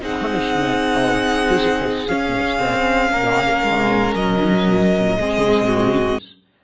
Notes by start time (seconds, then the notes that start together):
0.00 C4 D#4 G#4 F#5
2.06 C#4 F5
2.59 C4
3.11 A#3 A#4
3.62 G#3
4.14 F#3 D#5
5.16 G#3 C4 G#4
5.67 F#4